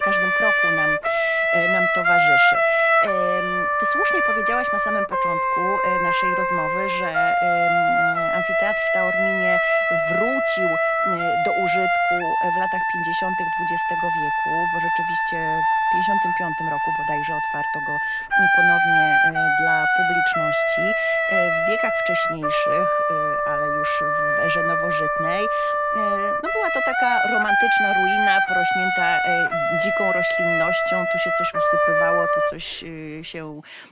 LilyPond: \new Staff \with { instrumentName = "trumpet" } { \time 4/4 \tempo 4 = 59 d''4 e''4 f''8 e''8 d''4~ | d''4 c''2 f''4 | e''2. f''4 | a''1~ |
a''2 g''4 fis''4 | e''2 d''2~ | d''2 e''8 fis''8 g''4 | fis''4 e''2 d''4 | }